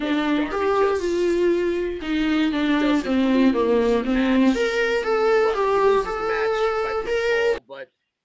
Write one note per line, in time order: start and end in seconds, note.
0.00 0.49 D4
0.51 0.99 G4
0.99 2.00 F4
2.01 2.51 D#4
2.51 3.02 D4
3.05 3.53 C4
3.53 4.04 A#3
4.05 4.54 C4
4.54 5.03 A#4
5.03 5.53 A4
5.54 6.04 G4
6.05 7.06 A4
7.06 7.57 A#4